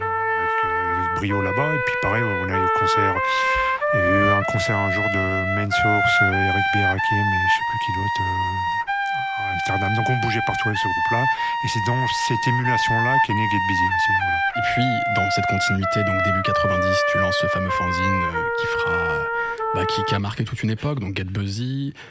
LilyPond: \new Staff \with { instrumentName = "trumpet" } { \time 4/4 \tempo 4 = 95 a'2 b'2 | a'4 c''4 d''4 e''4~ | e''4 f''4 g''4 a''4 | ais''2 g''2~ |
g''4 a''4 ais''2 | a''4 ais''4 a''8 g''8 f''4~ | f''4 e''4 d''2 | c''4 ais'2 a'4 | }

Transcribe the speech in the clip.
avec, euh, brio là-bas. Et puis pareil, on a eu concert. Il y a eu un concert un jour de Main Source, euh, Eric B. Rakim et je sais plus qui d'autre. À Amsterdam. Donc on bougeait partout avec ce groupe-là. Et c'est dans cette émulation-là qu'est né Get Busy aussi. Voilà. Et puis, dans cette continuité, donc début 90, tu lances ce fameux fanzine euh, qui fera, bah, qui, qui a marqué toute une époque, donc Get Buzzy,